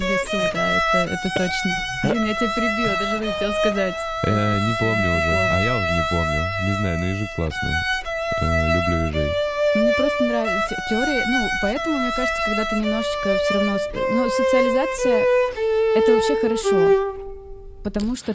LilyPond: \new Staff \with { instrumentName = "violin" } { \time 4/4 \tempo 4 = 112 cis''8 dis''8 e''4 fis''2 | e''2 dis''4 e''4~ | e''1~ | e''2 fis''4 e''4~ |
e''4 d''2~ d''8 e''8 | fis''2 e''2 | d''2 c''2 | b'4 a'2 g'4 | }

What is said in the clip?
в лесу, да, это, это точно. Блин, я тебя перебила, даже что хотела сказать. Э, Не помню уже. А я уже не помню. Не знаю, но ежи классные. Э, Люблю ежей. Ну, мне просто нравится те- теория. Ну, поэтому, мне кажется, когда ты немножечко все равно... с- Ну, социализация— это вообще хорошо. Потому что